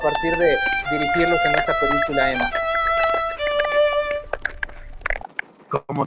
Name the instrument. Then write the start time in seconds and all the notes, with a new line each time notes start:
violin
0.00 A5
0.40 G5
0.85 F5
1.66 E5
2.12 F5
2.33 G5
2.51 E5
3.38 D5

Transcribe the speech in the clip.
partir de dirigirlos en esta película, Emma? Como